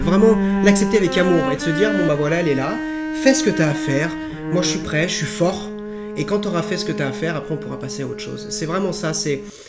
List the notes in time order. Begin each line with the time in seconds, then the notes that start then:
0.01 G3
1.04 C4
1.59 D4
2.15 D#4
4.31 D#3
4.83 G#3